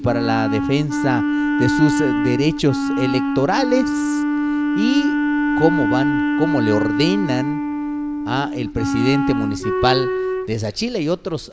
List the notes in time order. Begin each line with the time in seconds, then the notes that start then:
0.00 C#4
0.86 D4
2.62 C#4
3.49 D4
8.72 C#4
9.59 F#4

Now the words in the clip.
para la defensa de sus eh, derechos electorales y cómo van, cómo le ordenan a el presidente municipal de Sachila y otros,